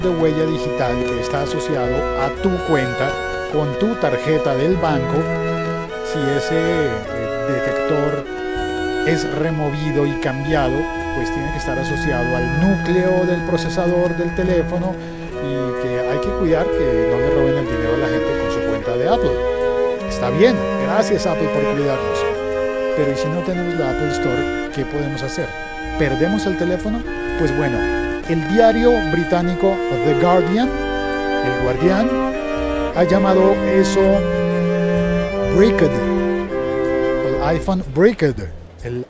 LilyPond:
<<
  \new Staff \with { instrumentName = "violin" } { \time 4/4 \tempo 4 = 51 dis''4. e''8 fis''4 dis''4 | e''4 fis''4 e''4 fis''4 | gis''1~ | gis''4 dis''4 b'4 cis''4 |
dis''1 | f''4 g''2 gis''4 | g''4 f''4 g''4 dis''4 | c''4 d''2 c''4 | }
  \new Staff \with { instrumentName = "violin" } { \time 4/4 b'2 cis''4 b'4~ | b'4 dis''4 cis''4 b'4~ | b'1~ | b'2 gis'4 ais'4 |
b'4 cis''4 c''8 cis''8 c''4 | ais'1~ | ais'4. gis'8 g'2 | c''2 b'4 g'4 | }
  \new Staff \with { instrumentName = "viola" } { \time 4/4 fis'1 | gis'4 a'4 gis'4 fis'4 | e'1~ | e'4 fis'4 e'2 |
fis'8 gis'8 ais'4 gis'2 | f'4 dis'2 f'4 | dis'4 f'4 d'4 c'8 d'8 | dis'4 gis'4 g'8 f'8 e'4 | }
  \new Staff \with { instrumentName = "cello" } { \time 4/4 b,4 b4 ais4 b4 | e4 b4 cis'4 dis'4 | e'2 e2~ | e4 b4 e'4 dis'8 cis'8 |
b4 g4 gis8 ais8 c'4 | d'4 dis'2 d'4 | dis'4 ais4 b4 c'8 ais8 | gis8 g8 f4 g4 c4 | }
>>